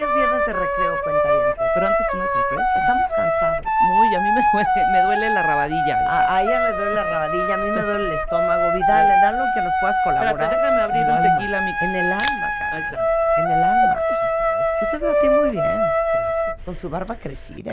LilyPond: \new Staff \with { instrumentName = "flute" } { \time 4/4 \tempo 4 = 116 d''4 cis''4 d''4 e''4 | cis''4 fis''4 e''4 a''4 | gis''4 fis''4 gis''4 fis''4~ | fis''8 e''8 dis''2. |
e''4 g''4 fis''2 | e''4 fis''4 gis''2~ | gis''4 e''4 fis''4 e''4~ | e''4 d''4 e''2 | }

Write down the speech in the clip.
Es viernes de recreo, cuentavientes. Pero antes una sorpresa. Estamos cansados. Muy, a mí me duele, me duele la rabadilla. A, a ella le duele la rabadilla, a mí me duele el estómago. Vidal, Sí. dale que nos puedas Espérate, colaborar. déjame abrir El un alma. tequila mix. En el alma, caray. Ahí está. En el alma. Sí, caray. Yo te veo a ti muy bien. Gracias. Con su barba crecida.